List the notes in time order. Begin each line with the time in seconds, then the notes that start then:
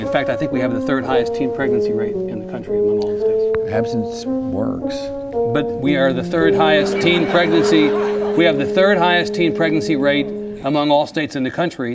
0.02 C#4
0.54 C4
1.10 A#3
1.61 G#3
2.12 F#3
2.67 G#3
3.19 A3
3.72 A#3
4.25 C4
4.81 C#4
5.32 A#3
5.84 F3
6.39 G3
7.41 G#3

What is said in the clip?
In fact, I think we have the third highest teen pregnancy rate in the country among all the states. Abstinence works. But we are the third highest teen pregnancy. We have the third highest teen pregnancy rate among all states in the country.